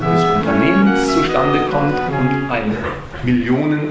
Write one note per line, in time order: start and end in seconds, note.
0.00 0.39 E3
0.00 0.41 B3
0.00 0.43 G#4
0.00 0.43 E5
0.39 0.82 A3
0.39 1.26 C#4
0.39 0.83 E4
0.46 0.85 C#5
0.83 1.27 A#3
0.83 2.52 F#4
0.83 1.06 F#5
1.07 1.28 E5
1.27 1.69 B3
1.27 1.69 D#5
1.69 2.08 F#3
1.69 1.90 A#3
1.69 2.10 B4
1.90 2.10 B3
2.08 2.51 C#3
2.08 2.52 C#4
2.08 2.53 G#4